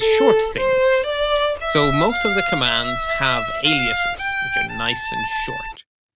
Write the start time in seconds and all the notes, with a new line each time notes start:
0.00 A4
0.56 C5
1.03 D5
1.60 E5
2.09 F5
2.64 E5
3.63 F5
4.18 G5
4.68 A5